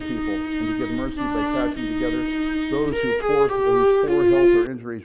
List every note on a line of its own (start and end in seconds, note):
0.00 1.16 D#4
1.17 1.75 D4
1.76 2.92 D#4
2.92 3.20 A#4
3.20 3.48 G#4
3.48 4.07 G4
4.07 4.65 F4